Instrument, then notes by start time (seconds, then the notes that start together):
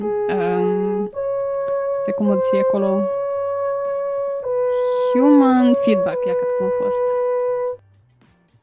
horn
0.00 G#4
1.13 C#5
2.24 C5
2.78 C#5
4.43 B4
5.56 C#5
6.10 B4